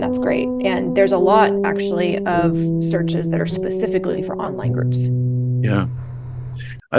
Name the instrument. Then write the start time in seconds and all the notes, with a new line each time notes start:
tuba
0.00 B3
1.15 G3
2.33 E3
3.49 F#3
4.63 B2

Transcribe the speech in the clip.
that's great. And there's a lot actually of searches that are specifically for online groups. Yeah. I